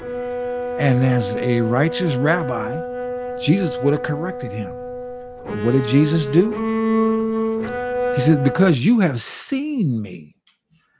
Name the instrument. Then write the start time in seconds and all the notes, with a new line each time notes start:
double bass
0.00 B3
5.48 G#3
6.56 A3
7.66 B3